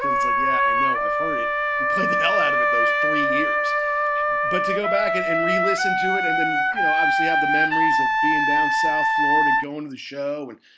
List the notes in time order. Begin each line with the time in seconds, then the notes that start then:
0.00 C#5
0.94 D5
4.82 E5
5.78 F#5
6.75 G5
7.70 A5